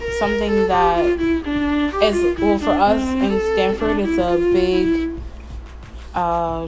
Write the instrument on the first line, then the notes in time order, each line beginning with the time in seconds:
viola
0.00 A#4
0.47 A4
0.70 G4
0.95 F4
1.18 E4
1.45 D4
1.92 G4
2.12 F4
2.37 E4
2.60 D4
2.85 C4
3.29 A4
3.79 D4
4.03 E4
4.28 F4
4.71 E4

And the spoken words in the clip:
something that is well for us in Stamford. It's a big uh,